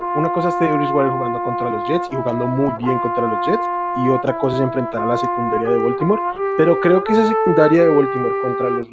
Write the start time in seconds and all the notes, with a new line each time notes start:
0.00 F4
2.10 E4
2.85 F4
4.25 E4
4.95 F4
5.64 G4
5.99 F4
6.35 G4
7.05 A4
7.77 G4